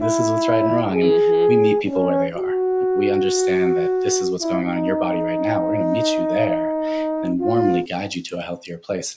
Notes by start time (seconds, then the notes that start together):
0.00 E4
0.92 G#4
1.85 C#4
2.35 F#4
4.40 E4
4.62 D#4
7.38 F4